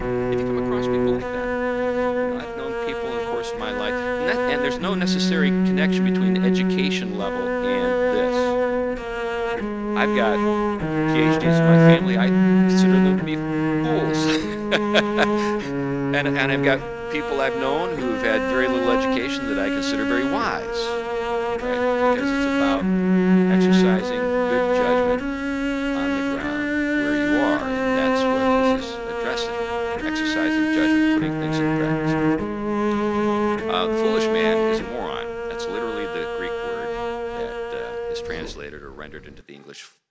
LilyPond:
\new Staff \with { instrumentName = "cello" } { \time 4/4 \tempo 4 = 50 b,4 b4 ais4 b4 | fis2 b4. ais8 | gis4 dis8 e8 fis4 dis4 | gis4 cis4 ais4 c'4 |
cis'4 ais4 b8 cis'8 fis4 | b4 cis'4 d'4 c'4 | ais4 dis'4 dis4 gis4 | a4 ais2. | }